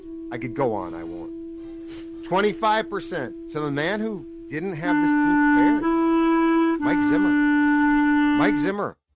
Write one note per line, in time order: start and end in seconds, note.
0.00 4.83 E4
4.83 5.80 D4
5.80 6.77 E4
6.78 8.71 D4